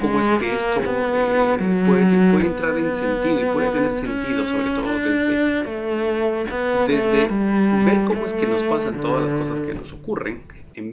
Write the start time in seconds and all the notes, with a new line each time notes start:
0.00 G#3
0.40 A#3
0.85 B3
1.58 F#3
2.42 B3
4.05 C#4
4.84 D4
5.64 A3
6.50 B3
6.90 A3
7.29 G3
8.14 A3
8.93 D3